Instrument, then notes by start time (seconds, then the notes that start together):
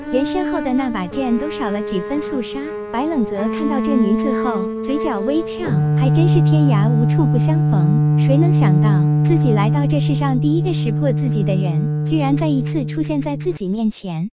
double bass
0.00 D4
1.11 G#3
3.38 A3
5.66 D3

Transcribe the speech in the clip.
连身后的那把剑都少了几分肃杀。白冷泽看到这女子后，嘴角微翘，还真是天涯无处不相逢。谁能想到，自己来到这世上第一个识破自己的人，居然再一次出现在自己面前？